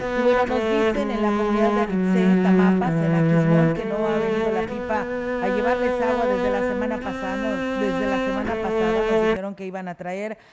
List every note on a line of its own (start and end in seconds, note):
0.00 0.47 B3
0.47 0.94 A3
0.95 1.88 G#3
1.88 2.82 F#3
2.86 3.75 E3
3.75 4.68 A3
4.68 7.01 B3
7.01 8.42 C4
8.47 9.37 A3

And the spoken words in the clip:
Y bueno, nos dicen en la comunidad de Alitze, Tamapas, en Aquismón, que no ha venido la pipa a llevarles agua desde la semana pasada. Nos, desde la semana pasada nos dijeron que iban a traer